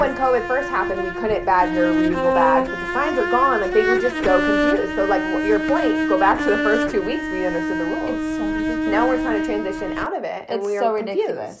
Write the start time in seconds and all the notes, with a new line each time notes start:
0.00 F4
1.59 D#4
2.13 C4
2.65 F4
3.72 F#4
3.98 F4
4.10 D#4
4.26 D4
4.76 D#4
6.36 D4
6.90 D#4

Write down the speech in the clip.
when COVID first happened, we couldn't bag your reusable bags, but the signs are gone. Like, they were just so confused. So, like, your point, go back to the first two weeks, we understood the rules. It's so ridiculous. now we're trying to transition out of it, and It's we are so confused.